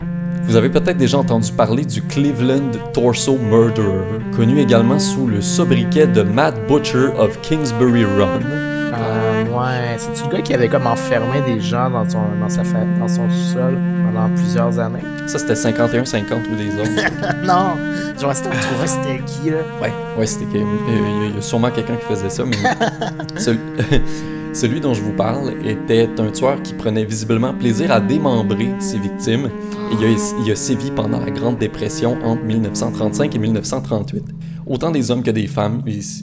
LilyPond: \new Staff \with { instrumentName = "cello" } { \time 4/4 \tempo 4 = 57 f2 ais4 a4 | g4 f4 a4 ais8 c'8 | d'8 a8 ais4 c'4 f4~ | f2~ f16 d'4 dis'8.~ |
dis'16 d'4 c'4 ais4 gis8.~ | gis16 ais4 dis2~ dis8.~ | dis2 g2 | gis4 cis4 dis4 gis,4 | }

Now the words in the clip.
Vous avez peut-être déjà entendu parler du Cleveland Torso Murderer, connu également sous le sobriquet de Mad Butcher of Kingsbury Run. Euh, ouais, c'est-tu le gars qui avait comme enfermé des gens dans son, dans sa dans son sol pendant plusieurs années? Ça, c'était 51-50 ou des autres. non! Je vais essayer de trouver c'était qui, là. Ouais, ouais, c'était qui? Il y, a sûrement quelqu'un qui faisait ça, mais... Celui dont je vous parle était un tueur qui prenait visiblement plaisir à démembrer ses victimes et il a, il a sévi pendant la Grande Dépression entre 1935 et 1938. Autant des hommes que des femmes, il,